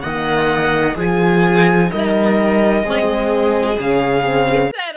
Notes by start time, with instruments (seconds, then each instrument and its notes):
0.00 cello D#3, horn A#3, viola D#5, violin F#5
0.95 cello F3, horn F4, viola G#4, violin G#5
1.89 cello G3, horn D#4, viola A#4, violin D#5
2.83 cello G#3, horn C4, viola G#4
3.78 cello C#3, horn C#4, violin F5
4.22 horn C4